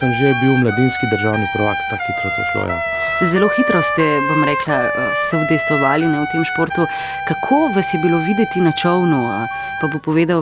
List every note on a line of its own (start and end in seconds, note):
0.00 0.66 G5
0.67 1.33 F#5
1.33 1.99 G5
1.99 2.65 F5
2.68 3.34 E5
3.34 3.98 D5
3.98 4.65 C5
4.68 5.31 D5
5.31 5.98 E5
6.00 6.66 F#5
6.69 10.01 G5